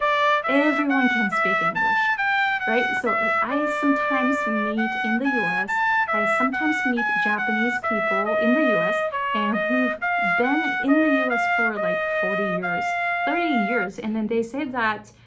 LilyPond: \new Staff \with { instrumentName = "trumpet" } { \time 4/4 \tempo 4 = 138 d''4 e''4 fis''4 e''4 | a''4 g''4 fis''4 e''4 | d''2. fis''4 | gis''4 a''4 e''4 fis''4 |
gis''4 fis''4 e''4 dis''4~ | dis''4 cis''4 dis''4 f''4 | fis''4 dis''4 f''4 dis''4~ | dis''4 f''2. | }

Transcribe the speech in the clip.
everyone can speak English, right? So I sometimes meet in the US I sometimes meet Japanese people in the US and who've been in the US for like 40 years, 30 years, and then they say that